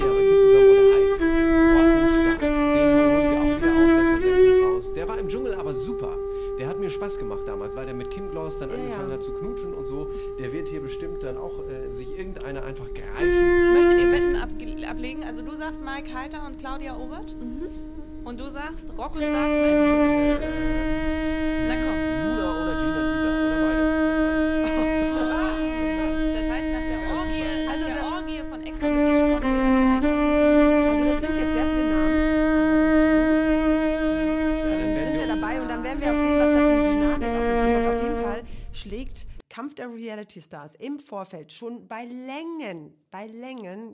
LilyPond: \new Staff \with { instrumentName = "viola" } { \time 4/4 \tempo 4 = 50 g'4 e'4 d'4 e'8 fis'8 | g'1~ | g'2. f'4 | dis'1 |
d'4 dis'2.~ | dis'1 | d'8 c'8 d'4 dis'2~ | dis'2 d'4 ais4 | }